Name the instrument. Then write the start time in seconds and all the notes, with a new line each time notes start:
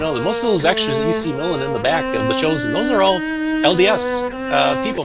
cello
0.00 A#3
0.62 A3
1.23 A#3
1.87 C4
2.45 D4
3.09 D#4
3.71 B3
4.32 C4